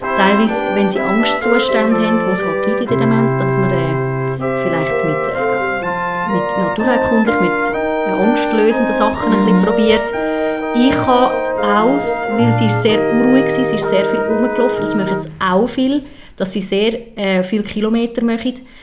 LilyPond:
<<
  \new Staff \with { instrumentName = "trumpet" } { \time 4/4 \tempo 4 = 126 c''4 g''4 e''4 f''8 e''8 | d''2 c''2~ | c''4~ c''16 e''2 f''8.~ | f''16 a''4 ais''4 a''4 f''8.~ |
f''16 g''2 gis''4 ais''8.~ | ais''4~ ais''16 g''2~ g''8.~ | g''16 f''2~ f''8. dis''4~ | dis''4 ais'4 b'4 ais'4 | }
  \new Staff \with { instrumentName = "horn" } { \time 4/4 g'2. c''4~ | c''4 b'4 g'2~ | g'4~ g'16 c''2~ c''8.~ | c''4~ c''16 d''4 c''4 ais'8.~ |
ais'2~ ais'16 c''4 ais'8.~ | ais'16 d''4 dis''4 ais'4 c''8.~ | c''8. gis'8 ais'4~ ais'16 gis'8 g'4~ | g'4 ais'4. gis'4 g'8 | }
  \new Staff \with { instrumentName = "trombone" } { \time 4/4 e'4 d'4 e'8 d'8 c'4 | a'4 g'4 e'2~ | e'4~ e'16 g'2 c'8.~ | c'16 f'2 dis'4 f'8.~ |
f'16 dis'4 d'4 dis'4 f'8.~ | f'16 ais'2 dis'4.~ dis'16~ | dis'4.~ dis'16 c'16 d'4 ais4~ | ais4 dis'2. | }
  \new Staff \with { instrumentName = "tuba" } { \time 4/4 c'4 b4 c'8 b8 a8 g8 | f4 g4 c2~ | c4~ c16 c'4 ais4 a8 g16~ | g16 f4 ais4 c'4 d'8.~ |
d'16 dis'4 d'4 c'4 d'8.~ | d'16 ais4 dis'4. d'8 c'8 ais16~ | ais16 gis8 f8 ais8. ais,4 dis4~ | dis4 g4 gis4 dis4 | }
>>